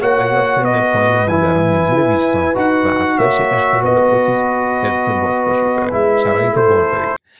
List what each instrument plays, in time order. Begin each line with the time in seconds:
0.00 tuba A#3, trombone F#4, horn C#5, trumpet F#5
0.61 tuba B3, horn B4, trumpet D#5
1.26 tuba E3, trombone E4, trumpet G#5
1.91 tuba E4
2.54 tuba D#4, trombone F#4, trumpet F#5
3.17 tuba A#3, horn C#5, trumpet E5
3.81 tuba B3, horn B4, trumpet D#5
5.91 tuba G#3, trombone E4, trumpet E5
6.52 tuba A3, horn A4, trumpet C5